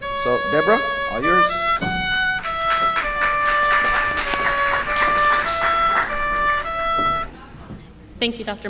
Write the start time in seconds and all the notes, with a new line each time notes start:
0.01 C#5
1.21 D5
1.49 E5
1.80 F#5
2.44 E5
3.02 D5
4.23 C#5
4.85 D5
5.44 E5
6.08 D5
6.64 E5